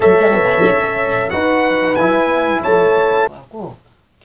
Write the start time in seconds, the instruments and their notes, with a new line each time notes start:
0.00 tuba A3, trombone A4, horn C#5, trumpet E5
0.32 tuba B3
0.66 tuba C#4
1.30 tuba D#4, trombone F#4, horn B4, trumpet F#5
1.95 tuba E4, trombone E4, trumpet G#5
2.61 tuba A3, horn C#5, trumpet A5